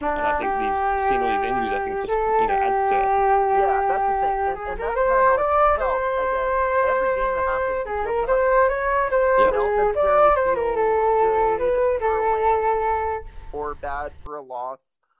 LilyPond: \new Staff \with { instrumentName = "flute" } { \time 4/4 \tempo 4 = 145 d'4 g'2.~ | g'4 a'4 g'2~ | g'2. gis'8 ais'8 | c''4 d''4 c''2~ |
c''2. gis'8 ais'8 | c''4 cis''4 c''4 gis'4 | d''4 c''8 ais'8 a'2 | b'4 a'2. | }